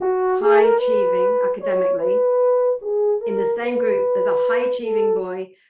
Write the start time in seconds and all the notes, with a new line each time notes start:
0.01 F#4
0.41 G#4
0.61 A#4
0.78 B4
1.60 C#5
1.98 B4
2.81 G#4
3.20 A#4
3.62 B4
4.82 A4